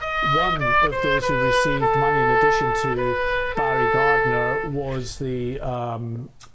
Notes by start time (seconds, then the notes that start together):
0.00 D#5
0.59 D5
0.91 C5
1.21 B4
1.80 A4
2.97 B4
3.55 A4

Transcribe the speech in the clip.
one of those who received money in addition to Barry Gardiner was the um,